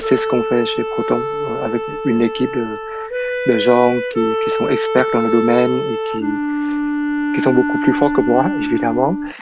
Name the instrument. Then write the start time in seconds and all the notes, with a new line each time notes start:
clarinet
0.01 A4
3.10 B4
4.14 A4
6.20 D4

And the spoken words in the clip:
c'est ce qu'on fait chez Proton euh, avec une équipe de, de gens qui, qui sont experts dans le domaine et qui, qui sont beaucoup plus forts que moi, évidemment.